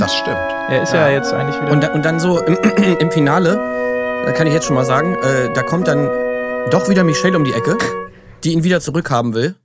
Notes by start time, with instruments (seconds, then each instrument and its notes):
0.00 tuba C#4, trombone E4, horn C#5, trumpet G#5
1.15 tuba A#3, trombone C#4, trumpet F#5
2.31 tuba F#3, trombone F#4, horn A#4, trumpet E5
3.47 tuba B3, horn B4, trumpet D#5
4.61 tuba A#3, horn C#5, trumpet C#5
5.79 tuba B3, horn B4, trumpet D#5
6.94 tuba F#3, trumpet C#5
7.51 horn A#4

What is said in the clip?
Das stimmt. er ist ja. jetzt eigentlich wieder. Und, dann- und dann so im, im Finale, da kann ich jetzt schon mal sagen, äh, da kommt dann doch wieder Michelle um die Ecke, die ihn wieder zurückhaben will.